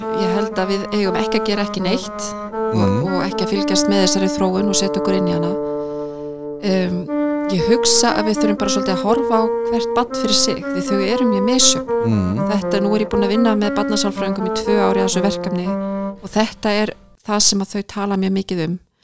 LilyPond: \new Staff \with { instrumentName = "bassoon" } { \time 4/4 \tempo 4 = 119 a4 gis4 a4 gis8 fis8 | gis4 a8 b8 cis'8 a8 d'4~ | d'4 d2.~ | d2 d'4 ais4 |
dis'8 d'8 c'4 ais2 | c'4 cis'8 c'8 b4 c'8 ais8 | gis8 g8 f4 ais8 c'8 cis'4 | g8 a8 ais4 f4 g4 | }